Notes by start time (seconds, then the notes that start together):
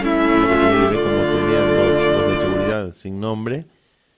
0.00 A3 C#4 E4 E5
0.48 F4
0.70 G4
0.91 D3 A3 F4 D5